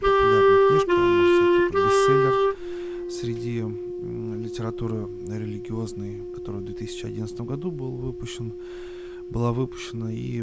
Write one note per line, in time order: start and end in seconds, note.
0.02 0.86 G4
0.86 1.71 F4
1.72 2.53 G4
2.53 10.35 F4